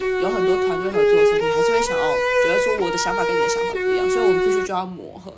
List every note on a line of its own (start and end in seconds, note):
0.00 0.92 F#4
0.92 1.39 G#4
1.39 1.85 A#4
1.85 2.78 B4
2.80 3.73 A#4
3.74 4.67 F#4